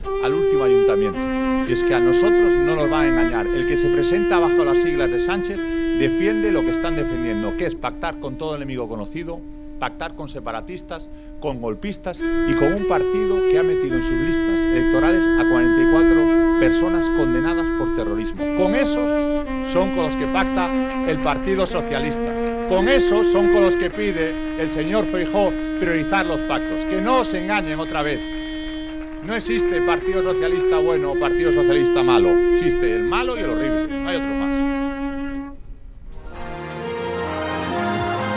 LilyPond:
\new Staff \with { instrumentName = "viola" } { \time 4/4 \tempo 4 = 54 g'4 c'8 f'4 e'8 f'4~ | f'4 e'2 d'4~ | d'2. e'8 fis'8~ | fis'8 e'2.~ e'8~ |
e'8 d'4 c'2 ais8~ | ais8 f'4 dis'2~ dis'8~ | dis'2~ dis'8 f'8 fis'4 | f'2 dis'8 cis'4. | }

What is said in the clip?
al último ayuntamiento. Y es que a nosotros no nos va a engañar. El que se presenta bajo las siglas de Sánchez defiende lo que están defendiendo, que es pactar con todo enemigo conocido pactar con separatistas, con golpistas y con un partido que ha metido en sus listas electorales a 44 personas condenadas por terrorismo. Con esos son con los que pacta el Partido Socialista. Con esos son con los que pide el señor Feijó priorizar los pactos. Que no se engañen otra vez. No existe Partido Socialista bueno o Partido Socialista malo. Existe el malo y el horrible. No hay otros más.